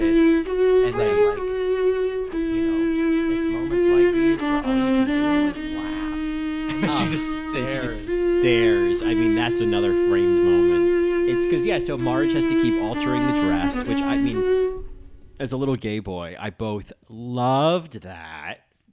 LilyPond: \new Staff \with { instrumentName = "viola" } { \time 4/4 \tempo 4 = 130 e'4 fis'4 gis'4 fis'4~ | fis'4 e'2. | f'4 e'8 d'8 c'4 d'4 | dis'1~ |
dis'4. f'2 e'8~ | e'8 f'2.~ f'8~ | f'2 e'2 | d'4. cis'16 b16 cis'4 fis'4 | }